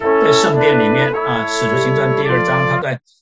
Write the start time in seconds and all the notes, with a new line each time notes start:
0.00 A3 C#4 E4 A4
0.54 D4 B4
1.13 E4 A4 C#5
1.70 G3
2.23 F3 F4 D5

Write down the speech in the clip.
在圣殿里面啊，《使徒行传》第二章，他在